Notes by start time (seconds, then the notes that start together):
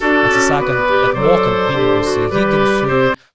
0.00 D4 F#4 A4 D5
0.29 C#4
0.58 B3 B4
0.88 G4
1.13 F#3 A4 C5
1.72 D3 G4
2.02 F#4
2.30 G3 G4 B4
2.87 C4 C5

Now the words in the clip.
atsisakant, bet mokant pinigus Higginsui,